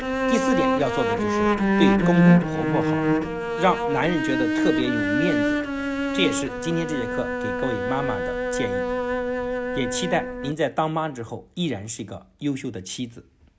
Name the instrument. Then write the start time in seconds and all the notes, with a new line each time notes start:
cello
0.00 C4
0.81 A#3
1.17 G#3
1.58 G3
2.00 F3
2.42 D#3
3.22 A#3
4.05 D#4
4.84 D4
5.64 C#4
6.47 B3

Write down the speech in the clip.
第四点要做的就是对公公婆婆好，让男人觉得特别有面子。这也是今天这节课给各位妈妈的建议。也期待您在当妈之后依然是一个优秀的妻子。